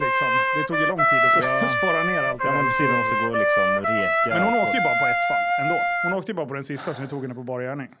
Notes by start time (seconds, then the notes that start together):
0.00 C5
0.71 D5
0.97 E5
1.42 D5
2.39 C5
3.32 D5
3.83 E5
4.29 F5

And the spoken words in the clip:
liksom. Det tog ju lång tid att få Ja. spara ner allt det Ja, där. men precis. Man måste gå liksom och reka. Men hon och, åkte ju bara på ett fall ändå. Hon åkte ju bara på den sista som vi tog henne på bar gärning.